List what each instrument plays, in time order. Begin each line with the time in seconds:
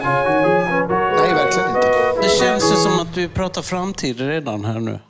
0.00 tuba C#3, trombone F4, horn C#5, trumpet G#5
0.25 tuba D#3, trombone F#4
0.43 tuba F3, trombone G#4
0.68 trombone C#4, horn B4
0.87 tuba F#3, trombone F#4, horn A#4, trumpet C#5
1.08 tuba G#3, horn B4
1.28 tuba A#3, horn C#5, trumpet F#5
1.51 tuba F#3, horn A#4
1.72 tuba B3, horn B4, trumpet D#5
1.94 tuba A#3
2.15 tuba G#3, trombone E4, trumpet E5
2.37 tuba F#3, trombone F#4, trumpet D#5
2.59 tuba E3, trombone G#4, trumpet C#5